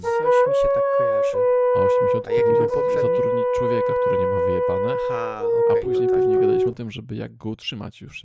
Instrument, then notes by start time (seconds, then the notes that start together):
horn
0.03 A#4
0.23 B4
0.45 C#5
1.33 B4
2.28 A#4
2.69 B4
5.39 A#4
5.82 F#4